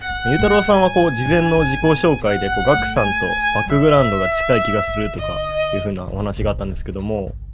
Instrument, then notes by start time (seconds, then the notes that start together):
violin
0.00 F#5
0.73 G#5
2.25 F#5
2.96 G#5
3.69 E5
5.18 D#5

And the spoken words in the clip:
ゆうたろうさんはこう事前の自己紹介でこうガクさんとバックグラウンドが近い気がするとかいうふうなお話があったんですけども